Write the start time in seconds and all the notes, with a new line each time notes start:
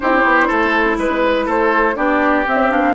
0.00 C4 E4 G4 C5
0.24 B3
0.47 A3 A4
0.97 G#3 B4
1.45 A3 A4 C5
1.95 B3 D4 G4 D5
2.45 C4 E5
2.70 D4 F5